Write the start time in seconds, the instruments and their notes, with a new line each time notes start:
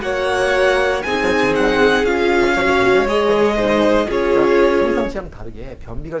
0.00 cello A#3, viola F#4, violin C#5 F#5
1.02 cello C4, viola D#4, violin G#4 G#5
1.55 violin F#5
2.04 cello C#4, viola F4, violin F5
2.53 viola F#4, violin C#5
3.06 cello G#3, viola G#4, violin D#5
3.56 viola D#4, violin C5
4.07 cello C#4, viola F4, violin G#4 C#5